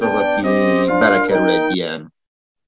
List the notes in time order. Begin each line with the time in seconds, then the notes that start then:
0.00 B3 D4 D5 G5
0.41 C4 G4 C5 D#5
0.87 D4 F4 F5
1.10 A#4
1.28 D#4 G5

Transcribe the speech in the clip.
az, aki belekerül egy ilyen